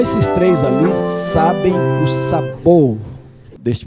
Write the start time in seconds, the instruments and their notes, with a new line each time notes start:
0.00 double bass C4, saxophone E4, horn G4, clarinet E5
0.20 double bass B3, saxophone D4
0.41 double bass A3, saxophone C4, horn A4
0.62 double bass G3
0.86 double bass F3, clarinet D5
1.26 double bass G3, saxophone B3, horn G4
1.67 double bass C3, saxophone E4, clarinet C5